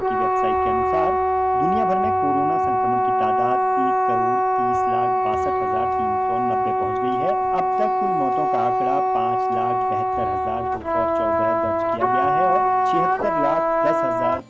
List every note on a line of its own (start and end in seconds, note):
0.00 10.80 F#4
10.80 12.00 E4
12.00 13.20 F#4
13.22 14.39 E4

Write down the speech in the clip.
की वेबसाइट के अनुसार दुनिया भर में कोरोना संक्रमण की तादाद एक करोड़ तीस लाख बासठ हज़ार तीन सौ नब्बे पहुँच गई है। अब तक कुल मौतों का आंकड़ा पाँच लाख बहत्तर हज़ार दो सौ चौदह दर्ज किया गया है और छिहत्तर लाख दस हज़ार